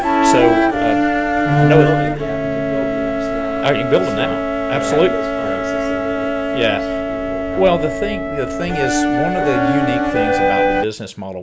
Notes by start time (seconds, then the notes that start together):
0.00 C#4 E4 A4 A5
0.39 G5
0.70 D4 F5
1.45 D3
2.18 A3 C#4 E5
8.67 D4 F#5
9.41 C#4
10.12 B3 B4 G5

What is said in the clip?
So uh, I you're know it, building the app. You can build the apps now. Oh, you can build them So now. Absolutely. those practices, and then it Yeah. even more powerful. Well, the thing the thing is one of the unique things about the business model